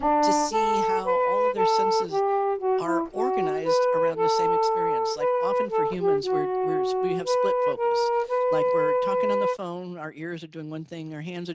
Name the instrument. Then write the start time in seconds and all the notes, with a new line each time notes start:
saxophone
0.00 D4
0.51 A4
1.04 B4
1.54 A4
2.08 G4
2.57 F#4
2.81 E4
3.11 F#4
3.63 B4
4.14 A4
5.17 B4
5.68 A4
5.97 G4
6.20 F#4
7.24 B4
7.75 A#4
8.27 B4